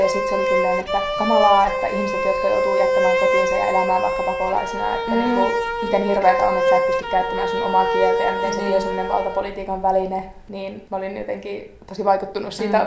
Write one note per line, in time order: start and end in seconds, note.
0.00 0.82 C5
0.87 1.66 D5
1.66 4.54 C5
4.56 6.21 A#4
6.22 7.02 C5
7.02 9.48 A#4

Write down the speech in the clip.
Ja sitten se oli silleen, että kamalaa, että ihmiset, jotka joutuu jättämään kotiinsa ja elämään vaikka pakolaisina, että mm. niinku, miten hirveätä on, että sä et pysty käyttämään sun omaa kieltä ja miten niin. se on sellainen valtapolitiikan väline, niin mä olin jotenkin tosi vaikuttunut siitä mm.